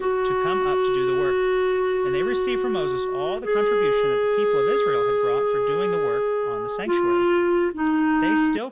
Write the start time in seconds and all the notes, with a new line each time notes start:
0.00 F#4
3.43 G#4
6.86 F4
7.74 D#4